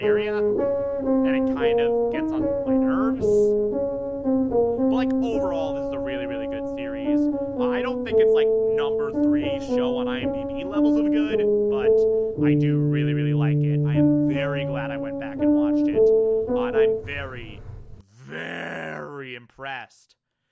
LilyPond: \new Staff \with { instrumentName = "tuba" } { \time 4/4 \tempo 4 = 113 gis4 cis'4 c'4 ais4 | dis'8 cis'8 c'4 gis4 cis'4 | c'8 ais8 c'4 cis'2~ | cis'4~ cis'16 d'8 cis'8 b4 a8.~ |
a4~ a16 d'8 cis'8 b4 cis'8.~ | cis'16 d'4 gis4 a4 d8.~ | d2~ d16 d'8. cis'4~ | cis'4 d'4 a4 b8 a8 | }